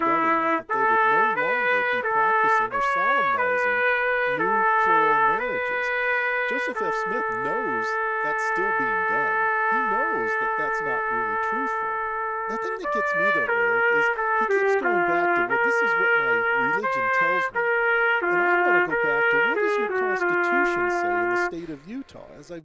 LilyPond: \new Staff \with { instrumentName = "trumpet" } { \time 4/4 \tempo 4 = 89 e'4 a'4 b'4 a'4 | cis''4 b'4. a'4. | b'2 a'2~ | a'1~ |
a'2. d''4 | ais'4 a'8 g'8 f'4 ais'4~ | ais'4 c''4 ais'4 f'4 | ais'4 gis'8 fis'8 f'2 | }